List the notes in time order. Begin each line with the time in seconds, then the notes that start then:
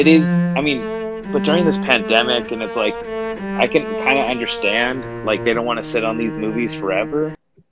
0.00 F3
0.62 A3
1.24 G3
1.85 A3
2.45 A#3
3.04 A3
3.39 G3
3.66 A3
4.29 A#3
4.91 A#2
5.53 D#3